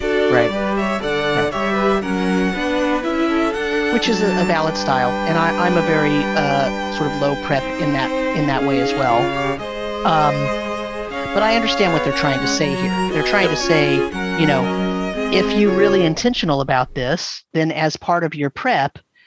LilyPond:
<<
  \new Staff \with { instrumentName = "violin" } { \time 4/4 \tempo 4 = 119 d''4. e''8 fis''4 e''4 | fis''2 e''4 fis''4 | a''4 g''2.~ | g''1~ |
g''4 f''2 dis''4~ | dis''2 f''2 | fis''4 ais''4 gis''2 | fis''4 dis''2 cis''4 | }
  \new Staff \with { instrumentName = "violin" } { \time 4/4 a'4 b'8 cis''8 d''4 cis''8 b'8 | ais'4 b'4. a'4.~ | a'4 b'2.~ | b'2. c''4~ |
c''4 gis'4 cis''4 c''4~ | c''2 cis''2~ | cis''4. ais'8 dis''4 cis''8 gis'8 | ais'2 gis'2 | }
  \new Staff \with { instrumentName = "viola" } { \time 4/4 fis'4 g'4 a'4 g'4 | cis'4 d'4 e'4 d'4~ | d'1~ | d'2. dis'4~ |
dis'4 cis'8 dis'8 f'8 g'8 gis'4~ | gis'1 | cis'4 fis'2 f'4 | cis'2 c'4 f'4 | }
  \new Staff \with { instrumentName = "cello" } { \time 4/4 d'4 g4 d4 g4 | fis4 b4 cis'4 d'4 | fis4 g2.~ | g2. c'4~ |
c'4 cis'4 cis4 gis4~ | gis2 cis'4. b8 | ais8 gis8 fis4 b4 cis'4 | fis2 gis4 cis4 | }
>>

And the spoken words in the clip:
Right. Right. Which is a, a valid style. And I, I'm a very uh, sort of low prep in that in that way as well. Um, but I understand what they're trying to say here. They're trying Yep. to say, you know, if you're really intentional about this, then as part of your prep,